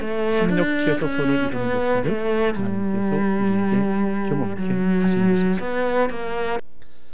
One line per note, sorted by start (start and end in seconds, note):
0.00 0.49 A3
0.49 1.00 D4
1.01 1.52 C#4
1.53 2.03 B3
2.07 2.54 A3
2.54 4.56 G3
4.56 5.58 F#3
5.59 6.10 B3
6.10 6.60 A#3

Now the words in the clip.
합력해서 선을 이루는 역사를 하나님께서 우리에게 경험케 하시는 것이죠.